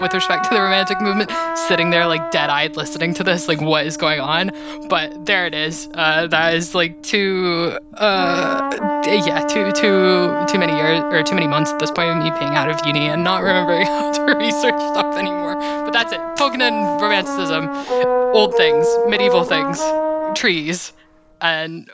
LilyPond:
\new Staff \with { instrumentName = "trombone" } { \time 4/4 \tempo 4 = 94 fis'2 e'2 | d'1~ | d'1~ | d'8. cis'4 d'2~ d'16~ |
d'2~ d'8. e'4~ e'16~ | e'4 d'2.~ | d'4 e'4 d'4 cis'4 | b4 ais4 b8 cis'8 dis'4 | }